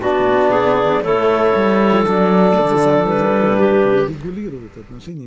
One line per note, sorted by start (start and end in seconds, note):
0.00 1.01 B3
0.00 1.03 D4
0.00 0.50 F#4
0.00 1.03 D5
0.50 1.01 G#4
1.01 1.52 A3
1.01 2.03 E4
1.01 3.58 A4
1.01 2.05 C#5
1.55 2.06 G3
2.03 2.57 F#3
2.03 4.07 D4
2.03 3.07 D5
2.58 3.04 D3
3.04 4.05 G3
3.04 4.08 B4
3.58 4.09 G4